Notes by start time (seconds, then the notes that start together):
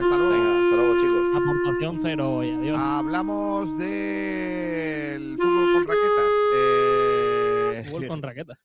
0.00 F4
1.86 D#4
5.37 F4
5.87 G#4